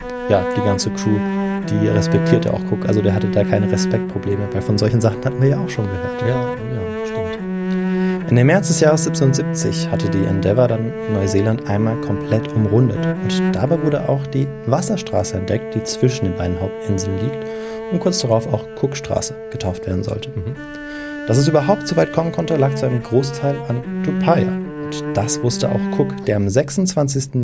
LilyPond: \new Staff \with { instrumentName = "cello" } { \time 4/4 \tempo 4 = 73 b4 g4 e4 fis4~ | fis4 b,2 b4 | a4 fis4 e2~ | e4 a4 d4.~ d16 e16 |
fis8 d8 a2.~ | a1~ | a4 d'2 a4 | ais4 fis4 d4 g4 | }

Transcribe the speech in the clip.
ja, die ganze Crew, die respektierte auch Cook. Also der hatte da keine Respektprobleme, weil von solchen Sachen hatten wir ja auch schon gehört. Ja, ja, stimmt. Ende März des Jahres 1770 hatte die Endeavour dann Neuseeland einmal komplett umrundet und dabei wurde auch die Wasserstraße entdeckt, die zwischen den beiden Hauptinseln liegt und kurz darauf auch Cookstraße getauft werden sollte. Mhm. Dass es überhaupt so weit kommen konnte, lag zu einem Großteil an Tupaya. Und das wusste auch Cook, der am 26.